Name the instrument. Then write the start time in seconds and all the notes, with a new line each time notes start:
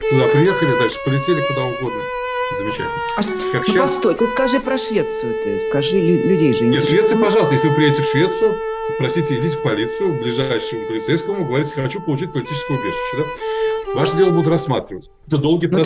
violin
0.01 A4
0.45 B4
0.92 C#5
1.86 B4
2.76 A#4
3.26 F#4
4.17 B4
4.63 A4
12.44 B4
13.39 A4
13.84 G4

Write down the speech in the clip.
Туда приехали, дальше полетели куда угодно. Замечательно. А, как ну, сейчас... постой, ты скажи про Швецию, ты скажи, людей же интересует. Нет, Швеция, пожалуйста, если вы приедете в Швецию, Простите, идите в полицию, ближайшему полицейскому, говорите, хочу получить политическое убежище. Да? Ваше дело будут рассматривать. Это долгий процесс.